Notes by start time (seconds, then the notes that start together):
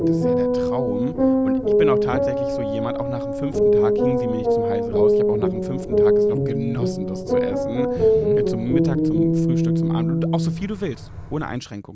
0.00 E3
0.20 B3
1.17 C4
1.63 G#3
2.12 C#4
3.53 G#3
3.98 B3
4.44 A#3
4.92 G#3
5.39 F#3
5.90 G#3
6.33 C#3
6.79 F#3
7.28 B3
7.51 C#4
7.75 B3
7.99 A3
8.21 G#3
8.42 F#3
8.70 E3
8.93 D#3
9.12 E3